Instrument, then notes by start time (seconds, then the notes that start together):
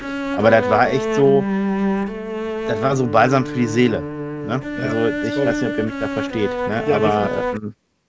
cello
0.00 C#4
0.40 B3
0.83 A3
1.24 G3
2.07 A3
2.93 D3
4.62 D4
5.88 C#4
6.30 B3
6.73 A3
7.14 B3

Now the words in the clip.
Aber das war echt so, das war so balsam für die Seele. Ne? Ja, also, ich weiß nicht, ob ihr mich da versteht. Ne? Ja, aber ähm,